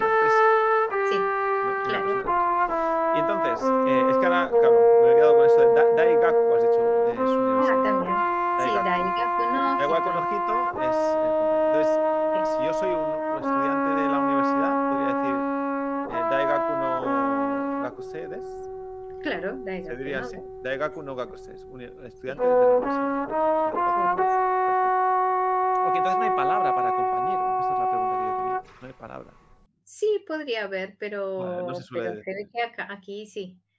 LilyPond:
\new Staff \with { instrumentName = "trombone" } { \time 4/4 \tempo 4 = 67 a'4 g'4. f'8 e'4 | c'4 ais2. | c'4 f'2. | dis'2. cis'4~ |
cis'2 e'4 cis'4 | fis'1~ | fis'4 b8 cis'8 dis'8 f'8 fis'4~ | fis'1 | }